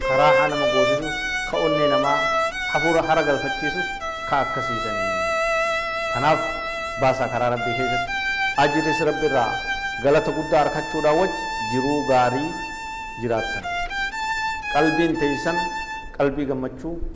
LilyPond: \new Staff \with { instrumentName = "violin" } { \time 4/4 \tempo 4 = 119 c''4 d''4 fis''4 d''4 | e''4 fis''4 g''2 | e''1~ | e''2. f''4 |
g''4 a''4 g''2 | a''1~ | a''2~ a''8 g''8 f''8 g''8 | a''4 gis''4 a''2 | }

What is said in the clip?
karaa haa nama goosisus ka onnee namaa hafuura hara galfachiisus ka akkasiisanii. Tanaaf baasaa karaa rabbii keessatti. Ajiris rabbi irraa galata guddaa harkachuudhaa wajji jiruu gaarii jiraattan qalbiin teeysan qalbii gammachuu